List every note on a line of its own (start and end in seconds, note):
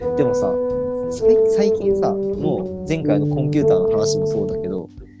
0.00 1.19 B3
1.19 1.79 A3
1.80 2.40 G3
2.42 3.01 F#3
3.01 3.60 D3
3.60 4.78 A3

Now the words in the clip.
でもさ、最近さ、もう前回のコンピューターの話もそうだけど、